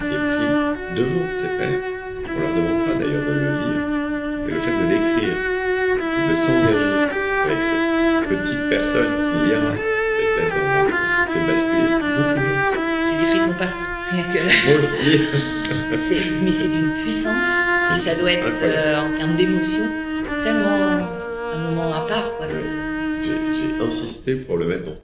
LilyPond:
\new Staff \with { instrumentName = "cello" } { \time 4/4 \tempo 4 = 80 d'4 fis'2 e'4 | d'2 e'4 fis'4 | e'4 d'8 g'8 e'4 d'4~ | d'4 a'4 g'8 f'8 e'4 |
d'8 g'8 e'4 f'2 | dis'2. f'4 | dis'2. d'4 | ais2 dis'2 | }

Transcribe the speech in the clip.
qui est pris devant ses pairs, on leur demande pas d'ailleurs de le lire, mais le fait de l'écrire et de s'engager avec cette petite personne qui lira cette lettre dans 20 ans fait basculer beaucoup de gens. J'ai des frissons partout, rien que. Moi aussi. c'est, mais c'est d'une puissance et ça doit être euh, en termes d'émotion tellement un moment à part quoi. J'ai insisté pour le mettre dans